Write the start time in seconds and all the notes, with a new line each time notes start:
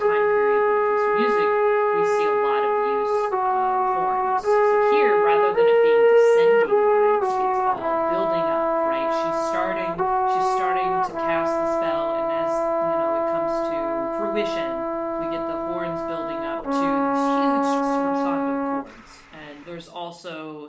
0.00 G#4
3.31 F#4
4.43 G#4
5.54 A#4
6.68 G#4
7.21 F#4
7.76 E4
9.97 F#4
11.09 E4
16.64 C#4